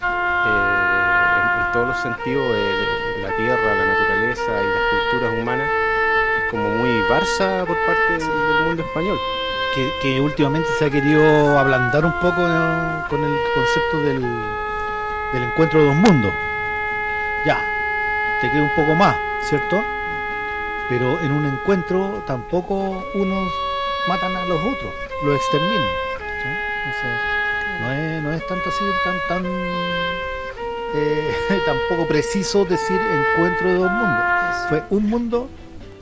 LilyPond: \new Staff \with { instrumentName = "oboe" } { \time 4/4 \tempo 4 = 55 f'2 ais'4 a'4 | ais'4 a'4 ais'4 a'8 ais'8 | c''4. ais'8 gis'8 fis'8 f'4 | ais'4 gis'2.~ |
gis'1~ | gis'4 cis''2 c''4 | gis'2 cis''4 c''4 | ais'2 a'4 f'4 | }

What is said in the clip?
eh, en, en todos los sentidos, de la tierra, la naturaleza y las culturas humanas, como muy Barça por parte del, del mundo español. Que, que últimamente se ha querido ablandar un poco ¿no? con el concepto del, del encuentro de dos mundos. Ya, te creo un poco más, ¿cierto? Pero en un encuentro tampoco unos matan a los otros, los exterminan. ¿sí? Entonces, no es, no es tanto así, tan, tan, eh, tampoco preciso decir encuentro de dos mundos. Eso. Fue un mundo